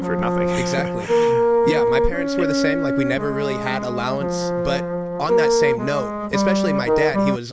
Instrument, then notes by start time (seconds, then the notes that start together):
bassoon
0.00 F3
1.07 A#3
2.10 C#4
3.16 G#3
4.18 F3
5.27 A#3
5.77 G#3
6.31 G3
6.85 D#3
7.12 G3